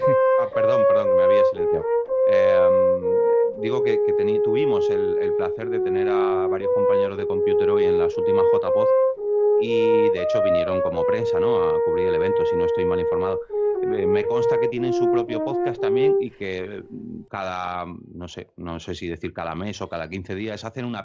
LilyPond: \new Staff \with { instrumentName = "horn" } { \time 4/4 \tempo 4 = 118 c''4 cis''4 c''4 gis'8 ais'8 | c''2 ais'4 gis'4~ | gis'2. fis'4~ | fis'4 b'4 gis'2 |
ais'4 c''4 gis'4 ais'4 | dis''4 cis''8 b'8 ais'2~ | ais'2~ ais'8 gis'8 fis'8 gis'8 | ais'4 f'4 dis'8 f'8 g'4 | }